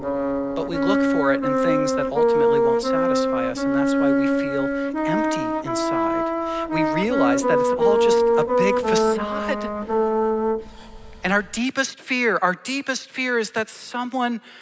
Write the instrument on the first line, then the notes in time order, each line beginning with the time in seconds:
bassoon
0.00 C#3
0.71 C#4
1.40 C4
2.14 A#3
2.82 C4
3.55 C#4
4.93 D#4
5.64 E4
6.69 D#4
7.09 C#4
7.41 B3
7.78 A#3
8.46 B3
8.81 A3
9.15 G#3
9.87 A3